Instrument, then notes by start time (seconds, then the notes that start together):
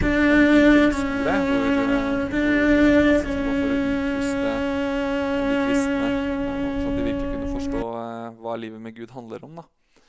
cello
0.02 D4
0.91 C#4
2.31 D4
3.23 C#4